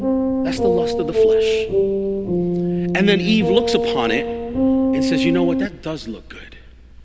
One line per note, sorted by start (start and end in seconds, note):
0.00 0.57 C4
0.57 1.12 A#3
1.12 1.68 A3
1.69 2.26 G3
2.26 3.40 F3
3.40 4.53 A#3
4.53 5.66 C4